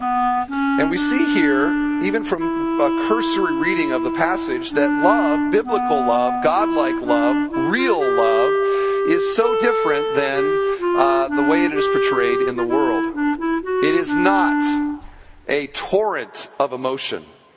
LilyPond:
\new Staff \with { instrumentName = "clarinet" } { \time 4/4 \tempo 4 = 128 b4 cis'4 d'2~ | d'4 e'2.~ | e'2 d'2 | b2 e'4 d'4 |
e'8 f'8 g'2. | a'2 g'4 f'4 | d'4 g'4.~ g'16 f'16 e'4 | d'8 e'8 fis'4 d'2 | }